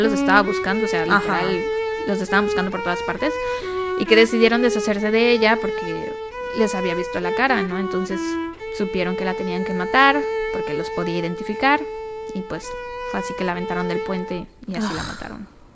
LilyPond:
\new Staff \with { instrumentName = "violin" } { \time 4/4 \tempo 4 = 133 cis'4 fis'8 a'4 gis'8 a'4~ | a'4 gis'4 ais'4 b'4 | fis'4 e'8 fis'8 gis'4 a'4~ | a'2 b'2 |
a'8 g'8 fis'4 e'4 a'4~ | a'1~ | a'1 | b'2 a'2 | }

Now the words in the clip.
los estaba buscando, o sea, literal, los estaban buscando por todas partes. y que decidieron deshacerse de ella porque les había visto la cara, ¿no? Entonces supieron que la tenían que matar porque los podía identificar y pues fue así que la aventaron del puente y así la mataron.